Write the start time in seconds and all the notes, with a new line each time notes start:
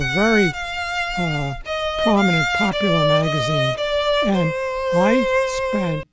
0.00 F#5
0.53 F5
1.65 D#5
2.16 F5
2.72 D5
3.22 D#5
3.77 D5
4.33 C5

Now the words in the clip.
a very uh, prominent, popular magazine. And I spent